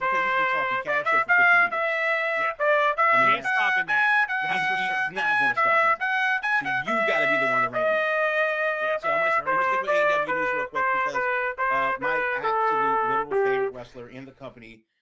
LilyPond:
\new Staff \with { instrumentName = "trumpet" } { \time 4/4 \tempo 4 = 140 c''2 d''8 e''8 f''4 | e''2 d''4 e''4 | fis''4 gis''4 fis''2 | gis''4 e''4 fis''4 gis''8 fis''8 |
e''2 dis''2~ | dis''4 e''4 c''4 d''4 | b'4 c''4 b'4 c''4 | b'4 a'2 g'4 | }